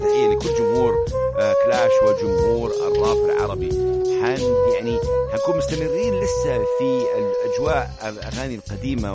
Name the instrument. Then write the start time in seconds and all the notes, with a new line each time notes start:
horn
0.00 G#4
0.44 A#4
1.10 C5
1.32 C#5
1.76 C5
2.17 A#4
2.62 G#4
3.52 F#4
4.37 B4
4.83 A#4
5.04 B4
5.26 C#5
5.73 B4